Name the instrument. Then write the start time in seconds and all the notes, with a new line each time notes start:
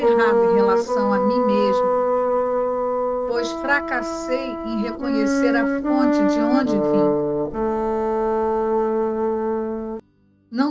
bassoon
0.00 A#3
0.86 B3
3.33 E4
4.98 C#4
5.82 D4
6.64 D3
7.52 A3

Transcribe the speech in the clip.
errado em relação a mim mesmo, pois fracassei em reconhecer a fonte de onde vim. Não